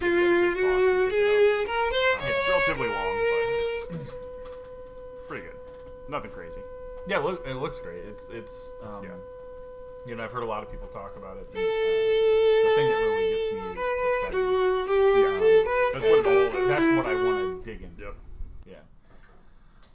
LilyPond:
\new Staff \with { instrumentName = "violin" } { \time 4/4 \tempo 4 = 109 f'4 fis'4 gis'4 ais'8 c''8 | cis''4 ais'2 b'4~ | b'1~ | b'1~ |
b'1~ | b'4 a'2.~ | a'4 b'4 fis'4 g'4 | a'8 b'8 a'8 g'8 fis'8 e'8 fis'4 | }